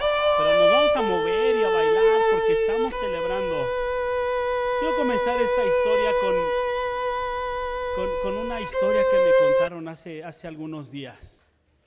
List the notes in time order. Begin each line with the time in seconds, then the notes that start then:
0.00 D5
0.97 A4
2.91 B4
8.73 C5